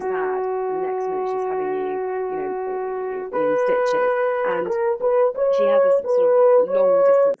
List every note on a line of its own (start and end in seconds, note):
0.00 3.32 F#4
3.32 4.65 B4
4.65 4.99 A#4
5.00 5.33 B4
5.35 6.01 C#5
6.03 6.67 B4
6.67 7.33 C#5